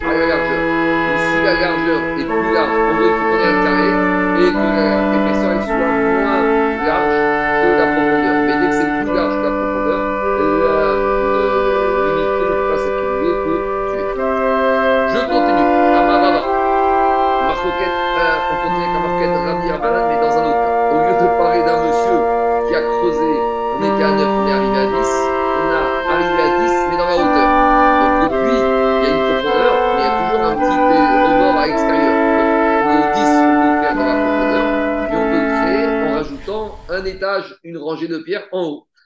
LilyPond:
<<
  \new Staff \with { instrumentName = "flute" } { \time 4/4 \tempo 4 = 53 b'2 cis''4 d''4 | e''2 fis''2 | d''1~ | d''8 e''4 f''4 g''4 a''8~ |
a''4. f''2~ f''8 | ais''2. a''4 | g''4 e''4 fis''4 g''4 | e''4 fis''4 e''2 | }
  \new Staff \with { instrumentName = "oboe" } { \time 4/4 gis'2 a'2 | b'4 a'2. | b'1~ | b'8 c''4 b'4 c''4.~ |
c''4. d''2~ d''8~ | d''2 c''2 | d''4 c''2 b'4 | a'2 b'4 a'4 | }
  \new Staff \with { instrumentName = "clarinet" } { \time 4/4 e'2. d'4~ | d'4 cis'4 d'2~ | d'4 g'2.~ | g'4. f'4 g'4 f'8~ |
f'1~ | f'4 g'2 f'4 | d'4 g'4 a'4 d'4 | e'4 d'2 cis'4 | }
  \new Staff \with { instrumentName = "bassoon" } { \time 4/4 e2 a4 fis4 | g4 a4 d2 | g1~ | g8 c'4 d'4 e'4 f'8~ |
f'8 f4 ais2~ ais8~ | ais4 g4 e'4 f'4 | b4 c'4 b8 a8 b4 | cis'4 d'4 gis4 a4 | }
>>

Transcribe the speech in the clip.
à la largeur. Mais si la largeur est plus large, en gros, il faut qu'on ait un carré et que l'épaisseur soit moins large que la profondeur. Mais dès que c'est plus large que la profondeur, l'humidité ne peut pas s'accumuler pour tuer. Je continue. Amarava. Marcoquette, euh, on continue avec la marquette Rabbi Rabanan, mais dans un autre cas. Au lieu de parler d'un monsieur qui a creusé, on était à 9, on est arrivé à 10, on a arrivé à 10, mais dans la hauteur. Donc le puits, il y a une profondeur, mais il y a toujours un petit rebord à l'extérieur. Donc, le 10, on peut le faire dans la profondeur, mais on peut créer en rajoutant un étage, une rangée de pierres en haut.